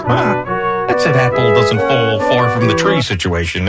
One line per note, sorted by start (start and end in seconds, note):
0.00 0.47 B2
0.00 0.46 D4
0.00 0.43 F#4
0.00 0.44 B4
0.44 0.87 F#3
0.44 1.32 F#4
0.44 0.89 A#4
0.44 0.87 C#5
0.87 1.30 B3
0.87 1.74 B4
0.87 1.31 D5
1.31 1.75 G#3
1.31 1.75 G#4
1.31 1.73 E5
1.73 2.18 A#3
1.73 2.17 C#4
1.73 2.38 C#5
1.73 2.16 F#5
2.17 2.60 B3
2.17 2.38 D4
2.17 2.59 D5
2.38 2.59 F#4
2.38 3.02 B4
2.59 3.02 E3
2.59 2.82 G4
2.59 2.80 C#5
2.83 3.02 C#4
2.83 2.94 D5
2.95 3.02 E5